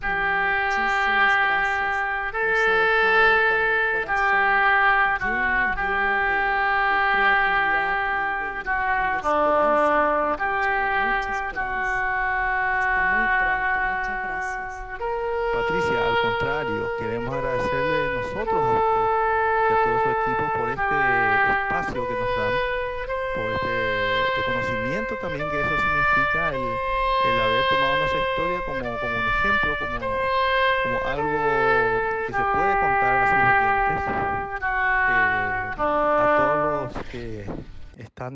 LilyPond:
\new Staff \with { instrumentName = "oboe" } { \time 4/4 \tempo 4 = 52 g'2 a'4. g'8~ | g'8 fis'8 g'2~ g'8 fis'8 | d'4 g'4 fis'2~ | fis'4 ais'2 b'4 |
a'2 g'4 b'4 | c''2 d''4 c''4~ | c''4 d''4 c''4 a'4 | g'2 fis'4 d'4 | }